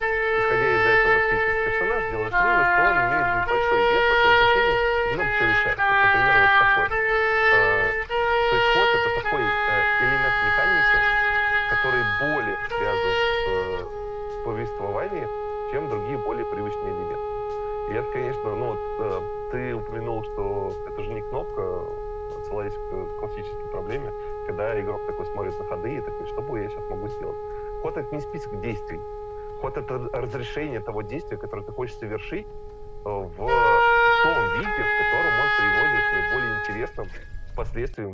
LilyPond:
\new Staff \with { instrumentName = "oboe" } { \time 4/4 \tempo 4 = 52 a'2 f'4 ais'4~ | ais'8 gis'8 g'4 a'4 ais'4 | gis'2. ais'4 | gis'1~ |
gis'1~ | gis'1~ | gis'1~ | gis'4 ais'4 gis'2 | }